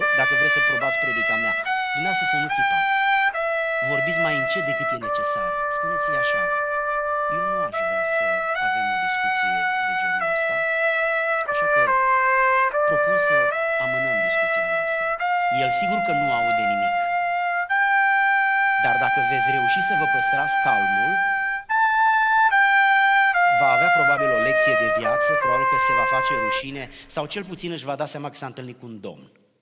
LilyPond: \new Staff \with { instrumentName = "trumpet" } { \time 4/4 \tempo 4 = 72 d''4 e''4 fis''4 g''4 | e''2 d''2~ | d''4~ d''16 e''4 fis''4.~ fis''16~ | fis''16 e''4. d''8 c''4 d''8.~ |
d''16 e''2 f''4.~ f''16~ | f''4~ f''16 g''2~ g''8.~ | g''2 a''4 g''4 | f''4 dis''4 d''8 c''4. | }